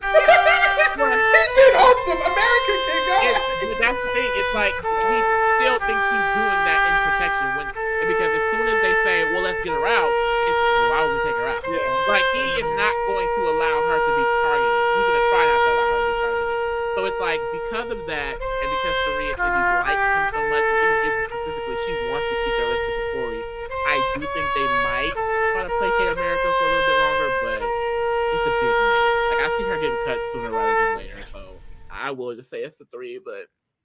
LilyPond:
\new Staff \with { instrumentName = "oboe" } { \time 4/4 \tempo 4 = 62 g'4 a'8 b'8 c''2 | b'4 a'4 g'2 | a'2 ais'2 | c''4 ais'2.~ |
ais'2. c''4 | f'8 g'8 a'4 ais'2~ | ais'8 c''8 cis''4 a'8 ais'8 c''4~ | c''8 ais'2. a'8 | }